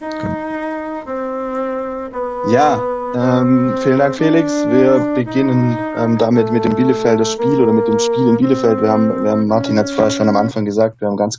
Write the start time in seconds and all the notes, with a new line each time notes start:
0.00 D#4
1.05 C4
2.12 B3
3.18 C4
4.18 D4
5.25 D#4
6.32 A3
7.37 A#3
8.40 C4
9.47 C#4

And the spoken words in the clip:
Genau. Ja, ähm, vielen Dank, Felix. Wir beginnen ähm, damit mit dem Bielefelder Spiel oder mit dem Spiel in Bielefeld. Wir haben, wir haben Martin hat es vorher schon am Anfang gesagt, wir haben ganz